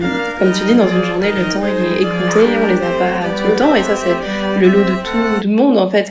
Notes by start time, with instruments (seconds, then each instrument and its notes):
0.00 cello A#3 D4, trumpet A#4, violin F5
0.40 cello G3 D#4, violin D#5
0.79 cello F3 F4, trumpet G#4, violin D5
1.21 cello G3 D#4, trumpet A#4, violin D#5
1.40 cello D#3
1.60 cello G#3, trumpet G#4, violin C5
1.82 cello G3
2.01 cello F3 F4, violin D5
2.41 cello G3 D4, trumpet G4, violin A#4
2.79 cello A3 C4, violin C5
3.04 trumpet F#4
3.21 cello G3 B3, trumpet G4, violin D5
3.63 cello C4, violin E5
3.81 cello B3
4.01 cello A3
4.20 cello G3 B3, violin D5
4.63 cello C4, violin E5
5.03 cello A3, trumpet A4, violin F#5